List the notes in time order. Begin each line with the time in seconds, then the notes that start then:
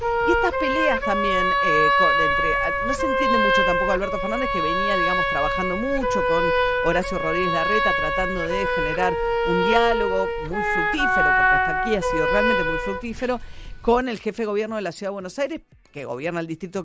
0.00 A#4
0.51 C5
1.00 C#5
2.98 C5
4.01 C#5
6.00 B4
7.02 C#5
8.49 B4
8.98 A#4
10.52 G#4
10.97 F#4
12.01 B4